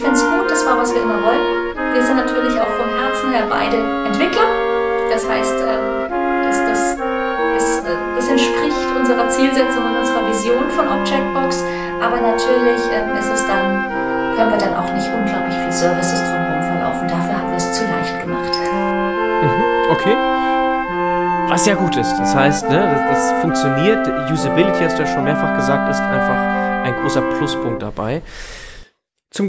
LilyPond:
<<
  \new Staff \with { instrumentName = "flute" } { \time 4/4 \tempo 4 = 69 ais'8 c''8 cis''4 dis''2 | f''2 e''4 f''4 | g''4 gis''4 g''2 | gis''2 g''2~ |
g''8 f''2.~ f''8~ | f''4 gis''4 a''4 g''4 | a''4 g''4 f''4 e''4 | d''8 e''16 f''16 e''4 d''8 c''4. | }
  \new Staff \with { instrumentName = "oboe" } { \time 4/4 f'4 ais'4 gis'8 ais'8 c''4 | cis''2 c''8 ais'8 gis'4 | cis''4 c''2.~ | c''2 cis''4 c''4 |
ais'4 gis'2. | a'4 c''2.~ | c''4. b'8 a'4 g'4 | a'4 g'2. | }
  \new Staff \with { instrumentName = "clarinet" } { \time 4/4 d'8 dis'8 f'4 dis'4 gis'4~ | gis'4 g'2 f'4 | ais'8 e'8 f'2 e'4 | f'1 |
e'4 c'2.~ | c'4 f'2 e'4 | f'8 e'8 d'4 c'2~ | c'2 b4 e'4 | }
  \new Staff \with { instrumentName = "bassoon" } { \time 4/4 ais2 c'4 gis4 | cis'4 ais4 c'4 cis'4 | c'8 ais8 gis8 ais8 c'2 | gis8 g8 f4 ais4 c'4 |
c4 f2.~ | f4. g8 a8 ais8 c'4 | f4. g8 a8 b8 c'4 | f4 g2 c4 | }
>>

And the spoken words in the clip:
finde es gut, das war, was wir immer wollten. Wir sind natürlich auch vom Herzen her beide Entwickler. Das heißt, ähm, dass das es, äh, das entspricht unserer Zielsetzung und unserer Vision von Objectbox. Aber natürlich ähm, ist es dann, können wir dann auch nicht unglaublich viel Services drumherum verlaufen. Dafür haben wir es zu leicht gemacht. Mhm, okay. Was ja gut ist. Das heißt, ne, das, das funktioniert. Usability, hast du ja schon mehrfach gesagt, ist einfach ein großer Pluspunkt dabei. Zum